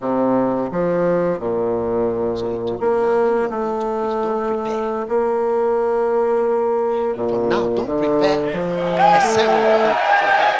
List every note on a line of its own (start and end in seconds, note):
0.01 0.70 C3
0.71 1.39 F3
1.39 2.78 A#2
2.79 3.49 A#3
3.49 5.06 A3
5.08 7.15 A#3
7.15 7.85 A#2
7.86 8.52 D3
8.52 9.21 F3
9.21 9.91 A3